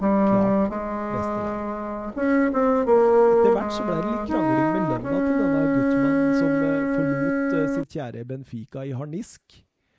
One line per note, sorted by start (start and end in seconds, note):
0.00 0.69 G3
0.69 2.12 G#3
2.15 2.51 C#4
2.53 2.85 C4
2.85 3.57 A#3
3.59 4.27 G#3
4.27 4.99 D#4
5.03 7.83 C#4